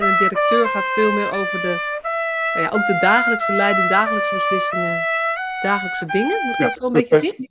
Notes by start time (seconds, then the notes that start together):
0.00 E5
0.34 D5
0.64 C5
1.32 D5
2.03 E5
2.73 F5
3.40 E5
4.05 D5
4.71 E5
5.36 F#5
6.08 G5